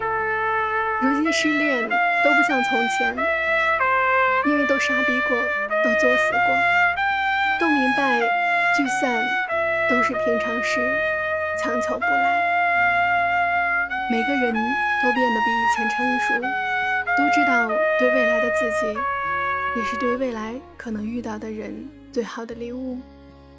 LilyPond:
\new Staff \with { instrumentName = "trumpet" } { \time 4/4 \tempo 4 = 95 a'2 e''4 f''4 | g''4 e''4 c''4 d''4~ | d''4 dis''4 f''4 g''4 | gis''4 f''4 fis''4 e''4 |
dis''2. f''4~ | f''2 fis''4 gis''4 | ais''4 gis''4 fis''4 f''4 | dis''2 cis''2 | }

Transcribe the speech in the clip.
如今失恋都不像从前，因为都傻逼过，都作死过，都明白聚散都是平常事，强求不来。每个人都变得比以前成熟，都知道对未来的自己，也是对未来可能遇到的人最好的礼物，